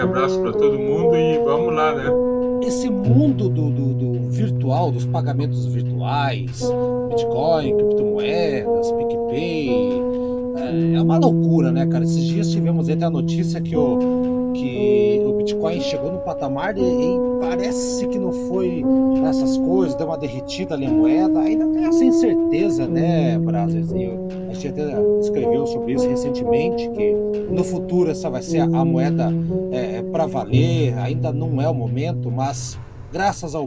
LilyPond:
\new Staff \with { instrumentName = "tuba" } { \time 4/4 \tempo 4 = 59 fis8 gis8 ais4 b4 b,4~ | b,2~ b,8 b8 ais8 gis8~ | gis8 ais4 b4 e4.~ | e4. b4 gis4 cis'8~ |
cis'8 b2 c'4 cis'8~ | cis'8 dis'4 e'4 e4 fis8~ | fis8 gis8 ais8 b8 ais8 gis8 fis4 | e4 fis4 b,2 | }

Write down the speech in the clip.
abraço para todo mundo e vamos lá, né? Esse mundo do, do, do, virtual, dos pagamentos virtuais, Bitcoin, criptomoedas, PicPay, é, é uma loucura, né, cara? Esses dias tivemos até a notícia que o, que o Bitcoin chegou no patamar e, e parece que não foi essas coisas, deu uma derretida ali a moeda. Ainda tem essa incerteza, né, Brasa? Assim, a gente até escreveu sobre isso recentemente, que no futuro essa vai ser a moeda é, é para valer, ainda não é o momento, mas graças ao